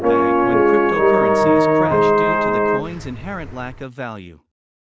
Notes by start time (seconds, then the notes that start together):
0.00 A#3 C#4 F4 C#5
0.52 G#3
0.94 G3 D#4 A#4
1.41 D#3
1.89 G#3 G#4 C5